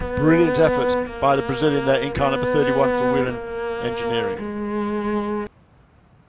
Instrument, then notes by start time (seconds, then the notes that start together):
cello
0.00 B3
1.06 A#3
2.18 B3
3.28 A#3
4.38 G#3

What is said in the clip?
Brilliant effort by the Brazilian there in car number 31 for Whelen Engineering.